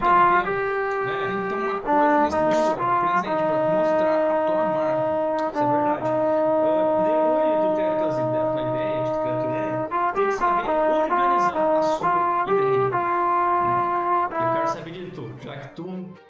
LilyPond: \new Staff \with { instrumentName = "trombone" } { \time 4/4 \tempo 4 = 130 f'4 g'2. | d'4 dis'4 f'4 dis'4~ | dis'1 | d'4 dis'2.~ |
dis'1~ | dis'4. f'8 g'8 f'8 dis'4 | f'4 dis'4 f'4 g'4 | f'2. e'4 | }